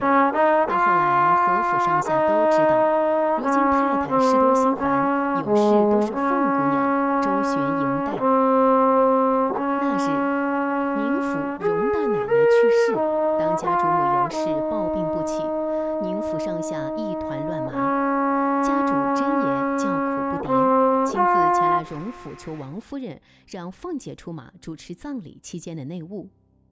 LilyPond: \new Staff \with { instrumentName = "trombone" } { \time 4/4 \tempo 4 = 88 cis'8 dis'8 f'2 dis'4~ | dis'4 cis'4 c'4 cis'4 | gis4 cis'2. | c'2 cis'2~ |
cis'4 gis'4 ais'4 dis'4 | f'4 dis'2.~ | dis'2 cis'2~ | cis'2 c'4 f'4 | }